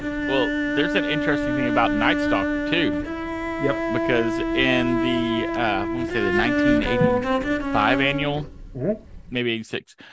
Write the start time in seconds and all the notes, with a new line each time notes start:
0.00 D4
3.04 E4
6.10 F4
6.43 D4
6.85 B3
7.23 C4
7.43 D4
7.60 C#4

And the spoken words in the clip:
well, there's an interesting thing about Night Stalker too, Yep. because in the uh, I want to say the 1985 annual, Mhm. maybe 86,